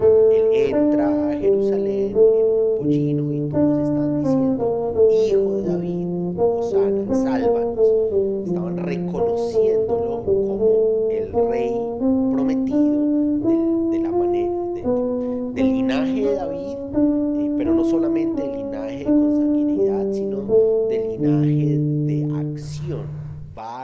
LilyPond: \new Staff \with { instrumentName = "tuba" } { \time 4/4 \tempo 4 = 85 a4 d'4 g4 a4 | d4 d'4 c'8 ais8 a8 g8 | f4 ais8 g8 c'8 ais8 a8 g8 | f4 ais8 a8 ais8 g8 a4 |
ais4 c'4 d'4 e'4 | f'4 b4 c'4 cis'4 | d'4 e'4 cis'4 d'4 | g4 a4 d2 | }